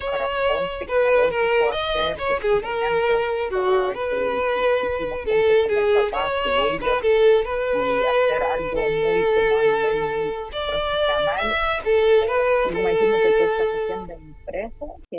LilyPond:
\new Staff \with { instrumentName = "violin" } { \time 4/4 \tempo 4 = 137 cis''2 b'4 ais'4 | dis''4 cis''8 gis'8 ais'2 | fis'4 b'2. | a'4 gis'4 cis''4. b'8 |
a'4 b'2. | a'1 | d''2 e''4 a'4 | b'4 a'2. | }